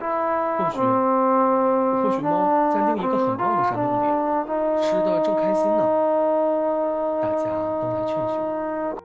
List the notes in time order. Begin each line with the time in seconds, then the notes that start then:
0.00 E4
0.74 C4
2.22 D4
3.01 C4
3.38 F4
3.74 D4
4.46 D#4